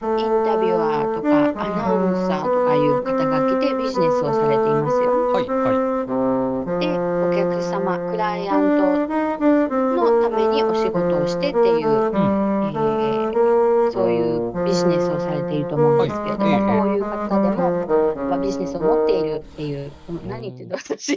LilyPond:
\new Staff \with { instrumentName = "bassoon" } { \time 4/4 \tempo 4 = 99 a2 d'8 gis8 fis4 | b4 c'4. b8 a4 | b4 c'4 c4 f4~ | f2 d'4 dis'8 d'8 |
c'8 ais8 a4 f4 ais8 a8 | g4 a4 ais4 ais,4 | f2 ais8 gis8 g4 | gis8 g8 f8 dis8 cis4 dis4 | }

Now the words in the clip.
インタビュアーとかアナウンサーとかいう肩書きでビジネスをされていますよね。はい、はい。で、お客様、クライアントのためにお仕事をしてっていう、うん。えーそういうビジネスをされていると思うんですけれども、はいええそういう方でも、はビジネスを持っているっていう、うん何言ってんの私。